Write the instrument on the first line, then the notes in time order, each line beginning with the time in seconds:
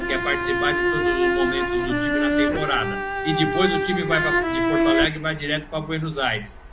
cello
0.00 F4
1.89 D4
2.56 G4
4.11 F4
4.42 E4